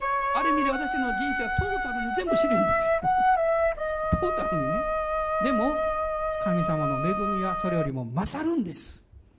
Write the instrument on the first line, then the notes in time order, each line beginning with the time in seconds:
flute
0.00 C#5
0.72 F#5
2.26 E5
3.01 F#5
3.36 E5
3.76 D#5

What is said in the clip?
ある意味で私の人生はトータルに全部試練ですよ。トータルにね。でも、神様の恵みはそれよりも勝るんです。